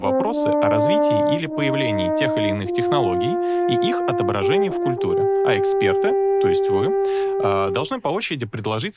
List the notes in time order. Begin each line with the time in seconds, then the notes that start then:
0.00 C4
0.26 D4
1.43 D#4
2.63 F4
4.39 G4
4.70 F4
4.97 G4